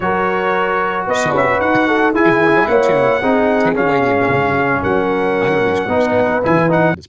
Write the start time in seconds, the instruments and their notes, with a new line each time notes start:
0.00 tuba F#3, trombone F#4, horn A#4, trumpet C#5
1.07 tuba B3, horn B4, trumpet D#5
1.34 tuba C#4, trumpet E5
1.60 tuba D#4, trumpet F#5
1.87 horn A4
2.12 tuba E4, trombone E4, horn G#4, trumpet G#5
2.67 tuba A#3, horn C#5, trumpet F#5
3.19 tuba C4, trombone D#4, horn G#4
3.74 trombone C#4, tuba C#4, trumpet F5
4.28 tuba C#3
4.81 tuba F#3, horn A#4, trumpet F#5
5.87 tuba B3, trombone D#4, horn B4
6.43 tuba E3, trombone E4, trumpet G#5
6.69 trombone D#4, trumpet F#5